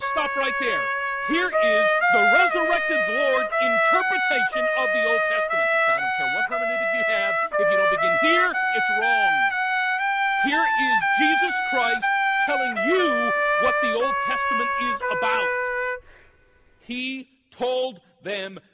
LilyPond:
\new Staff \with { instrumentName = "trumpet" } { \time 4/4 \tempo 4 = 120 cis''2. dis''4 | f''4 dis''2 e''4 | fis''4 dis''2 e''4 | fis''4 e''2 d''4 |
e''4 fis''4 g''4 fis''4 | g''4 a''4 g''4 fis''4 | g''4 fis''8 e''8 d''2 | cis''2 b'2 | }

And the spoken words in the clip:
Stop right there. Here is the resurrected Lord interpretation of the Old Testament. Now, I don't care what hermeneutic you have. If you don't begin here, it's wrong. Here is Jesus Christ telling you what the Old Testament is about. He told them